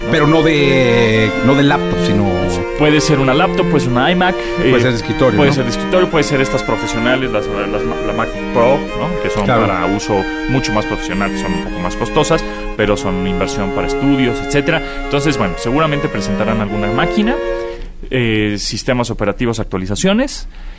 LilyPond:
<<
  \new Staff \with { instrumentName = "violin" } { \time 4/4 \tempo 4 = 108 d''4 c''4 f''4 dis''4 | d''8 c''2~ c''8 d''4~ | d''4 g''4 dis''4 f''4~ | f''4 dis''2.~ |
dis''4 f''4 g''2 | ais''4 gis''2 f''4~ | f''1~ | f''4 dis''4 f''4 cis''4 | }
  \new Staff \with { instrumentName = "violin" } { \time 4/4 ais'4 a'8 ais'8 c''4 a'4 | ais'2 a'4 ais'4~ | ais'2. c''4 | ais'8 f'8 g'2 ais'4 |
c''4 ais'2.~ | ais'4 c''2 gis'4~ | gis'2. cis''4~ | cis''2 c''4 ais'4 | }
  \new Staff \with { instrumentName = "viola" } { \time 4/4 f'2 c'4 f'4~ | f'4 g'4 f'2~ | f'4 dis'2. | d'4 ais2 dis'4 |
gis'4 d'4 dis'2~ | dis'2. cis'4~ | cis'2. gis'4 | ais'2 f'2 | }
  \new Staff \with { instrumentName = "cello" } { \time 4/4 ais4 f8 g8 a4 f4 | ais4 dis4 f4 ais4 | ais,4 dis8 f8 g4 gis4 | ais4 dis2 g4 |
gis8 ais8 b8 ais8 dis'2 | g4 gis2 cis4~ | cis2 cis'4. c'8 | ais8 gis8 g4 a4 ais4 | }
>>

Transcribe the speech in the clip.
¿no? Pero no de no de laptop, sino Puede ser una laptop, puede ser una iMac. eh, Puede ser de escritorio, Puede ¿no? ser de escritorio, puede ser estas profesionales, las, las la Mac Pro, ¿no? Que son Claro. para uso mucho más profesional, que son un poco más costosas, pero son inversión para estudios, etcétera. Entonces, bueno, seguramente presentarán alguna máquina, eh, sistemas operativos, actualizaciones.